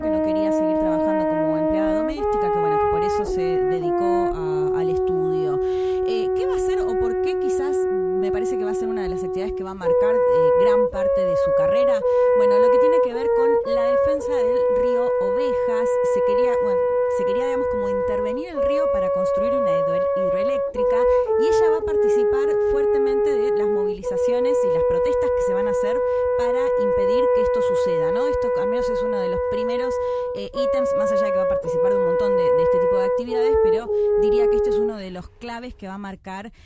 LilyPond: \new Staff \with { instrumentName = "horn" } { \time 4/4 \tempo 4 = 55 dis'2 gis'4 fis'8 f'8 | fis'1~ | fis'4 b'4 cis''4 b'4 | ais'8 cis''8 b'2.~ |
b'4 cis''2 b'8 a'8 | gis'2 b'2~ | b'1 | cis''4 b'4. a'8 gis'4 | }